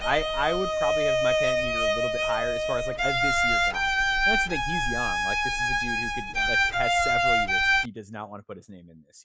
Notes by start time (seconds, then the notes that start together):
0.00 D#5
2.98 F5
3.74 G5
4.50 G#5
6.34 G5
6.72 F5
7.47 G5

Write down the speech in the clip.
I I would probably have my panic meter a little bit higher as far as like a this year guy. And that's the thing. He's young. Like this is a dude who could Yeah. like has several years if he does not want to put his name in this